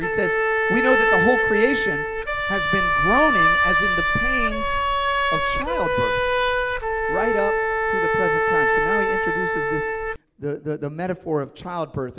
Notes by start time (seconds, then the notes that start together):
0.01 A4
2.26 D5
4.50 C#5
5.66 B4
6.81 A4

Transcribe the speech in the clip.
He says, We know that the whole creation has been groaning as in the pains of childbirth right up to the present time. So now he introduces this the, the, the metaphor of childbirth.